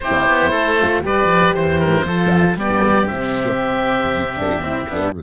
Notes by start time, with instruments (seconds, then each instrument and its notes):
0.00 cello C4, horn E4, oboe G4 C5
0.27 cello B3
0.50 cello A3, oboe A4
0.80 horn F4
1.01 cello G3, horn G4, oboe B4 D5
1.26 cello F3
1.54 cello E3, oboe C5
1.79 oboe A#4
2.04 cello F3, horn F4, oboe A4
2.56 cello G3, horn B3, oboe G4 D5
3.06 cello C3, horn C4, oboe E5
4.35 horn D4
4.60 cello C4, horn E4
4.88 cello B3, horn D4